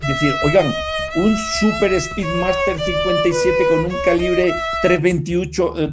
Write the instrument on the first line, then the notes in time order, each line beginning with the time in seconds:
violin
0.02 E5
0.58 D#5
1.10 E5
2.21 C#5
2.78 D5
3.31 B4
3.90 C#5
4.19 D#5
4.45 E5